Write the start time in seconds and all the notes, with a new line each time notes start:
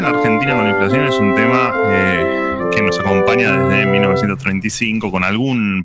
0.00 D4 F4 A4 F5
0.44 B3 D4 G4
0.86 C4 E5
1.71 A3 A4 F5
2.14 G3 E4 E5
2.58 F3 A4 D5
3.02 G3 B3 G4
3.44 C3 C4 E5
3.83 B3